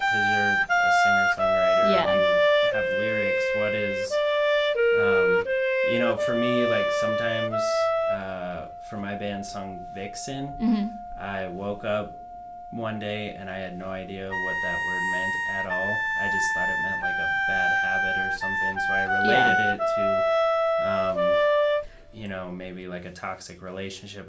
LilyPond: \new Staff \with { instrumentName = "clarinet" } { \time 4/4 \tempo 4 = 88 g''4 f''4 e''4 d''4 | c''2 d''4 ais'4 | c''4 d''2 e''4 | f''1~ |
f''1~ | f''4 ais''2 a''4~ | a''4 g''2 a''8 g''8 | fis''4 e''2 d''4 | }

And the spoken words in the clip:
Because you're a singer songwriter. Yeah. You have lyrics. What is, um, you know, for me, like sometimes uh, for my band song Vixen, hmm I woke up one day and I had no idea what that word meant at all. I just thought it meant like a bad habit or something. So I related it to, um, you know, maybe like a toxic relationship.